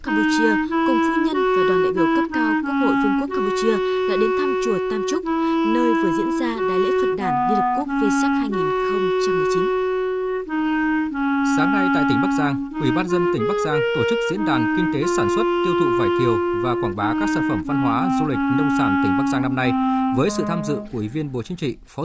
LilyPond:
\new Staff \with { instrumentName = "clarinet" } { \time 4/4 \tempo 4 = 92 dis'4 e'4 fis'4 e'8 dis'8 | cis'4 fis'2. | e'2 fis'4 b4 | cis'4 fis'2. |
dis'4 cis'2~ cis'8 dis'8 | f'8 gis'8 ais'4 dis'4 f'4~ | f'2 dis'4 cis'8 c'8 | cis'2 c'4 gis4 | }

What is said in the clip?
Campuchia cùng phu nhân và đoàn đại biểu cấp cao Quốc hội Vương quốc Campuchia đã đến thăm chùa Tam Trúc, nơi vừa diễn ra Đại lễ Phật đản Liên Hợp Quốc Vesak 2019. Sáng nay tại tỉnh Bắc Giang, Ủy ban dân tỉnh Bắc Giang tổ chức diễn đàn kinh tế sản xuất, tiêu thụ vải thiều và quảng bá các sản phẩm văn hóa, du lịch, nông sản tỉnh Bắc Giang năm nay với sự tham dự của Ủy viên Bộ Chính trị, Phó